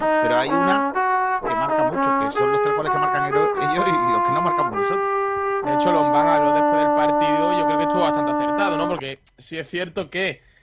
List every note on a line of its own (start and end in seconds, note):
0.00 0.46 D#4
0.49 0.94 C#4
0.94 1.41 F#4
1.46 1.68 E4
1.68 1.92 D#4
1.93 2.34 C#4
2.34 2.82 G#4
2.86 3.30 F#4
3.30 3.54 G#4
3.55 3.77 F#4
3.77 4.71 F4
4.73 5.63 G4
5.63 8.94 D4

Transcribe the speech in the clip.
pero hay una que marca mucho, que son los tres goles que marcan ellos y los que no marcamos nosotros. De hecho, Lombán habló después del partido, yo creo que estuvo bastante acertado, ¿no? Porque sí es cierto que